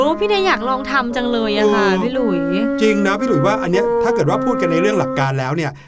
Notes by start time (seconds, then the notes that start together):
0.00 G#3
1.08 C#3
2.11 C#4
3.16 C4
3.71 A#3
4.24 C4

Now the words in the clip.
พี่เนยอยากลองทำจังเลยอะค่ะเออพี่หลุยจริงนะพี่หลุยว่าอันเนี้ยถ้าเกิดว่าพูดกันในเรื่องหลักการแล้วเนี่ย